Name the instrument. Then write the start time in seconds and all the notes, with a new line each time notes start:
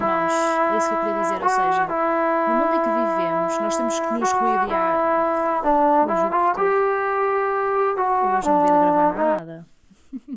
trombone
0.00 E4
1.42 F#4
1.89 E4
4.21 F#4
4.69 E4
5.63 D4
6.07 E4
6.31 F4
6.56 G4
7.97 F#4
8.43 D4
9.17 D#4